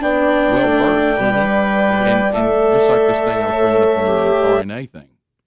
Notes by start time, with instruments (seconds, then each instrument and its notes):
0.00 bassoon B3, viola D4, horn D5, clarinet G5
0.61 bassoon A3
1.16 bassoon G3, viola B4
2.31 bassoon A3, viola A4, clarinet E5
3.49 horn C#5
4.06 viola G4